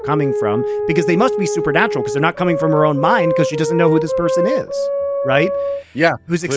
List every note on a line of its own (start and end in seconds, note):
0.00 2.33 G#4
2.34 2.93 C#5
2.94 3.51 C5
3.51 4.06 A#4
4.06 4.64 C5
4.66 5.83 C#5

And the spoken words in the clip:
coming from, because they must be supernatural, because they're not coming from her own mind, because she doesn't know who this person is, right? Yeah, who's clearly.